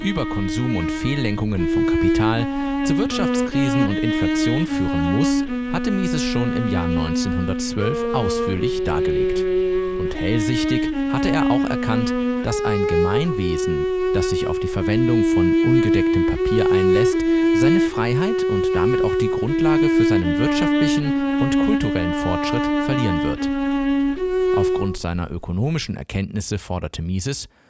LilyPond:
\new Staff \with { instrumentName = "viola" } { \time 4/4 \tempo 4 = 77 dis'2 e'4 cis'4 | b8 cis'8 dis'4 cis'4 b4~ | b2 ais4 fis4~ | fis4 dis'4 cis'4 b4 |
gis'4 fis'2 e'4~ | e'4 fis'4 e'4 fis'4~ | fis'4 e'4 d'4 cis'4 | d'2 cis'4 fis'4 | }